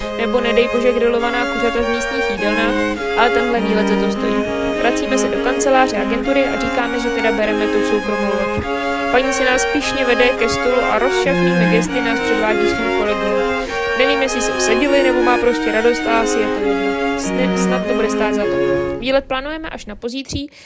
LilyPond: <<
  \new Staff \with { instrumentName = "violin" } { \time 4/4 \tempo 4 = 101 dis''2 f''4 g''4 | gis''8 fis''8 f''4 dis''2~ | dis''2~ dis''8 f''4 fis''8~ | fis''8 gis''2 f''4 g''8~ |
g''8 gis''4 f''4 fis''8 gis''4 | fis''4 f''4 dis''8 f''8 g''4 | gis''4 ais''8 gis''8 fis''2 | f''4 dis''2 cis''4 | }
  \new Staff \with { instrumentName = "violin" } { \time 4/4 c''2 cis''2 | c''4 gis'4 ais'4 gis'4~ | gis'2.~ gis'8 ais'8~ | ais'8 gis'4 c''4 cis''4.~ |
cis''8 dis''4 cis''8 c''8 ais'8 c''4 | ais'4 gis'8 ais'8 c''4 cis''4 | dis''4 ais'2 gis'4~ | gis'4 ais'4 gis'2 | }
  \new Staff \with { instrumentName = "viola" } { \time 4/4 gis'2. ais'4 | dis'4 cis'2 c'8 cis'8 | dis'8 c'8 cis'8 dis'8 c'8 cis'4.~ | cis'8 dis'4 gis'2 ais'8~ |
ais'8 gis'2 fis'8 f'8 dis'8 | cis'8 dis'8 f'8 fis'8 gis'4 ais'4 | gis'8 fis'8 f'4 dis'2 | cis'4. c'16 ais16 c'4 f'4 | }
  \new Staff \with { instrumentName = "cello" } { \time 4/4 gis2 cis'4 ais4 | gis4 cis'4 g4 gis8 ais8 | c'8 gis8 ais8 c'8 gis8 cis'8 c'8 ais8~ | ais8 c'4 gis4 cis'4 c'8 |
ais8 c'4 cis'8 c'8 ais8 f4 | ais8 c'8 cis'4 c'4 ais4 | c'4 d'4 dis'4 c'4 | cis'4 fis4 gis4 cis4 | }
>>